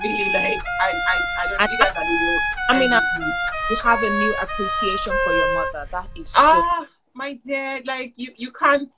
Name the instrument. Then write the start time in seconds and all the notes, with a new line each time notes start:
oboe
0.00 G#5
0.64 F5
1.60 F#5
1.94 G#5
2.56 F#5
3.20 F5
3.51 D#5
3.84 C#5
4.47 D#5
5.09 C5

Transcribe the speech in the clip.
Really, like I I, I don't know. You guys are the real. I mean, You have a new appreciation for your mother. That is so ah my dear, like you, you can't.